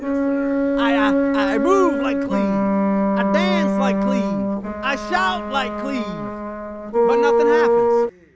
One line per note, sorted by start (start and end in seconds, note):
0.00 2.29 C#4
2.29 4.59 G3
4.63 6.92 G#3
6.92 8.07 A#3